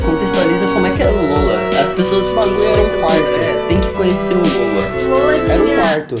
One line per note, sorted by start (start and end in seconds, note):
0.00 0.97 A#3
0.00 0.99 C#4
0.00 0.97 C#5
0.00 0.99 F#5
0.97 1.95 F#3
0.97 3.94 F#4
0.97 1.95 A#4
0.97 1.96 E5
1.96 3.44 B3
1.96 4.91 B4
1.96 3.92 D5
3.45 3.92 A3
3.92 4.90 G3
3.92 4.90 G4
3.92 5.89 E5
4.90 5.89 C4
4.90 5.39 F#4
4.90 5.89 A4
5.41 5.89 E4